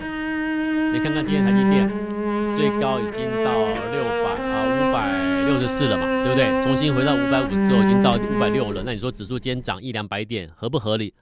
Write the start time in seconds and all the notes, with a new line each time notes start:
0.00 D#4
1.27 G3
1.88 G#3
3.12 A3
3.77 A#3
4.37 C4
5.00 C#4
5.62 C4
6.87 C#4
7.50 G3
8.13 G#3